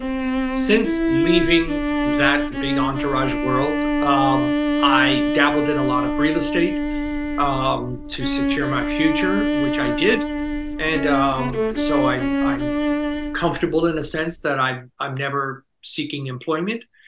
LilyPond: \new Staff \with { instrumentName = "viola" } { \time 4/4 \tempo 4 = 143 c'2 e'2 | d'2 cis'4 d'4~ | d'1~ | d'1~ |
d'2.~ d'8 cis'8~ | cis'8 d'2.~ d'8~ | d'2 cis'4 b8 a8 | d'4 cis'4 d'2 | }